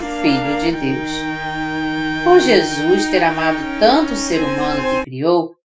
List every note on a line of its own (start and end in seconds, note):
0.00 0.72 A#3
0.00 0.70 D4
0.00 4.32 A#4
0.00 0.71 F5
0.70 2.88 D#3
0.70 5.04 D#4
0.70 4.33 G5
2.88 3.60 D#4
3.60 4.33 C#4
4.32 5.04 C4
4.32 5.04 C5
4.32 5.04 G#5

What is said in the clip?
Filho de Deus. Por Jesus ter amado tanto o ser humano que criou,